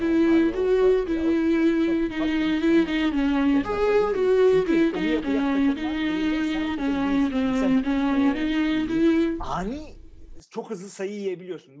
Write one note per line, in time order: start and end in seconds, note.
0.00 0.52 E4
0.54 1.06 F#4
1.06 2.10 E4
2.10 2.61 D#4
2.61 2.86 E4
2.86 3.11 D#4
3.11 3.64 C#4
3.64 4.13 G#4
4.13 4.66 F#4
4.66 4.92 E4
4.95 5.21 D#4
5.23 5.75 C#4
5.75 6.78 D#4
6.78 7.30 C#4
7.30 7.83 C4
7.83 8.34 C#4
8.34 8.86 D#4
8.88 9.40 E4